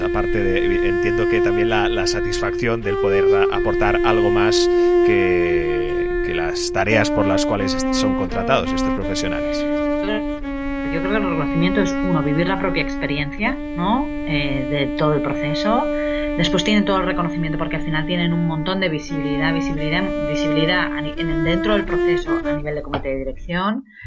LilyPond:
\new Staff \with { instrumentName = "viola" } { \time 4/4 \tempo 4 = 85 f'1 | g'4 f'2.~ | f'4.~ f'16 d'4 c'4 ais16~ | ais16 c'8 d'2 cis'4~ cis'16~ |
cis'2. d'4~ | d'1~ | d'2. cis'4 | d'2 e'4 f'8 e'16 d'16 | }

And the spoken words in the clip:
Aparte de, entiendo que también la, satisfacción del poder aportar algo más que, las tareas por las cuales son contratados estos profesionales. Yo creo que el reconocimiento es, uno, vivir la propia experiencia, ¿no? Eh, de todo el proceso. Después tienen todo el reconocimiento porque al final tienen un montón de visibilidad, visibilidad, visibilidad dentro del proceso a nivel de comité de dirección,